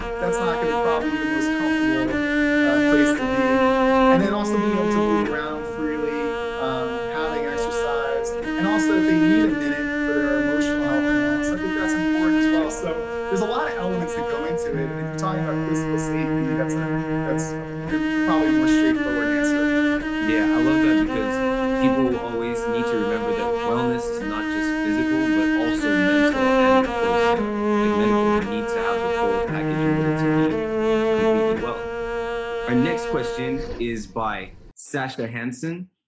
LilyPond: \new Staff \with { instrumentName = "cello" } { \time 4/4 \tempo 4 = 57 ais4 dis'4 d'4 c'4 | gis4 ais2. | dis'4 d'2 dis'4 | ais2 dis2~ |
dis4 dis'4 d'4 dis'4 | c'4 ais2 dis'4~ | dis'8 d'8 c'8 ais8 gis4 ais4 | dis4 a4 ais2 | }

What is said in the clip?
that's not going to probably be the most comfortable uh, place to be. And then also being able to move around freely, um, having exercise, and also if they need a minute for their emotional health and wellness, I think that's important as well. So there's a lot of elements that go into it. And if you're talking about physical safety, that's a that's a, probably a more straightforward answer. Yeah, I love that because people always need to remember that wellness is not just physical, but also mental and, of course, uh, like medical. You need to have the whole package in order to be completely well. Our next question is by Sasha Hansen,